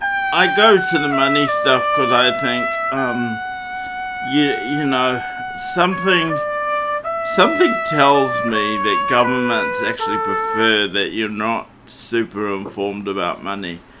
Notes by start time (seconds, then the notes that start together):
0.00 G5
0.75 F#5
1.12 E5
1.47 D5
2.21 E5
2.96 F#5
5.90 C#5
6.28 D5
7.03 E5
8.13 D5
8.52 C#5
9.23 B4
9.99 A4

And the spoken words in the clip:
I go to the money stuff because I think, um, you you know, something something tells me that governments actually prefer that you're not super informed about money.